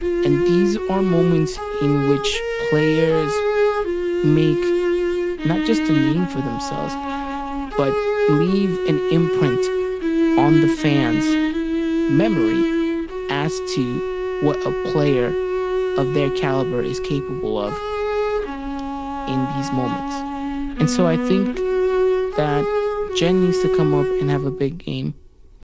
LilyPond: \new Staff \with { instrumentName = "viola" } { \time 4/4 \tempo 4 = 78 f'4 fis'4 gis'4 ais'4 | gis'4 f'2 dis'4 | cis'2 gis'4 fis'4~ | fis'4 e'4 dis'4 e'4~ |
e'4 fis'2.~ | fis'2. gis'4 | cis'2. b4 | fis'4 gis'4 fis'2 | }